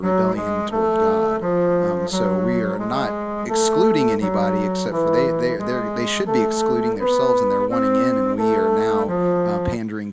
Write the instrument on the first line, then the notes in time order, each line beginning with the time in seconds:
bassoon
0.02 F#3
0.36 G#3
0.70 A3
1.40 F3
2.11 F#3
2.78 G#3
3.48 A3
4.20 F#3
4.90 E3
5.58 G#3
6.25 A3
6.99 B3
7.69 C4
8.37 A3
9.07 F3